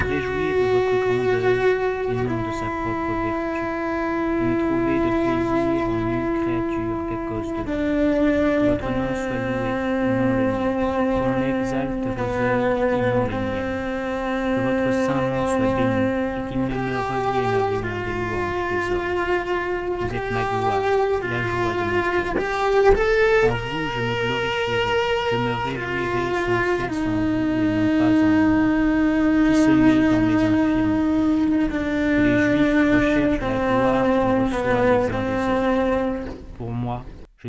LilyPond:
\new Staff \with { instrumentName = "cello" } { \time 4/4 \tempo 4 = 53 fis'2 e'2~ | e'2~ e'8. d'4 c'16~ | c'2~ c'8. b4 c'16~ | c'2~ c'8. g'4 f'16~ |
f'4.~ f'16 g'4 f'4 g'16~ | g'16 a'8 ais'2 f'4 dis'16~ | dis'1 | d'4. c'4 b8 c'4 | }